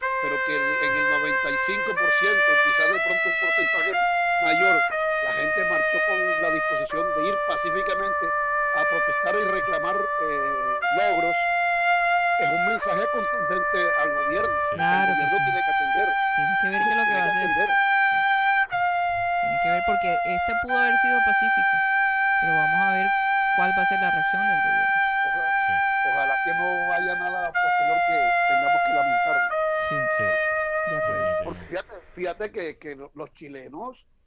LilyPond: \new Staff \with { instrumentName = "trumpet" } { \time 4/4 \tempo 4 = 61 c''2 d''4 e''4 | f''4 dis''2 d''4~ | d''2. f''4~ | f''4 d''2 g''4~ |
g''4 gis''4 g''4 f''4~ | f''4 g''2.~ | g''1 | f''2 dis''2 | }